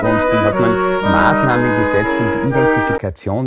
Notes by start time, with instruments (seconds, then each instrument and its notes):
0.00 bassoon B3, clarinet D#4, oboe B4, flute D#5
0.27 clarinet E4
0.51 bassoon F#3, clarinet F#4, oboe A#4, flute C#5
1.00 bassoon G3, clarinet D#4, flute D#5
1.48 bassoon G#3, oboe G#4, flute B4
1.99 bassoon C#3, clarinet E4, flute A#4
2.50 bassoon D#3, clarinet D#4, oboe G4
2.85 clarinet C#4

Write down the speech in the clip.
Und dann hat man Maßnahmen gesetzt, um die Identifikation